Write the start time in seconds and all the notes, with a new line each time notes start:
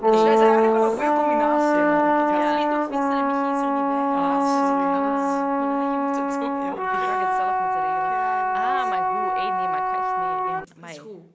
0.00 A3
0.97 D4
2.89 C#4
6.77 F#4